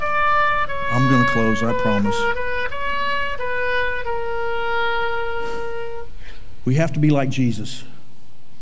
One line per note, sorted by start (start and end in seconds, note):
0.00 0.67 D5
0.67 1.67 C#5
1.67 2.01 B4
2.03 2.34 A#4
2.34 2.68 B4
2.70 3.37 C#5
3.38 4.04 B4
4.04 6.07 A#4